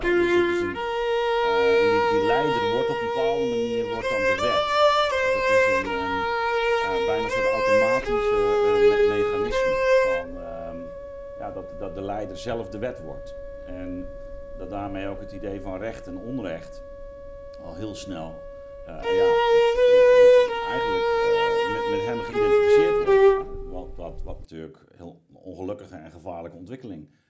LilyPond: \new Staff \with { instrumentName = "violin" } { \time 4/4 \tempo 4 = 82 f'4 ais'2.~ | ais'4. c''8 d''4 c''4 | ais'2 c''4 gis'4~ | gis'4 c''4 cis''2~ |
cis''1~ | cis''1~ | cis''2 ais'4 b'4 | ais'2~ ais'8 gis'4 g'8 | }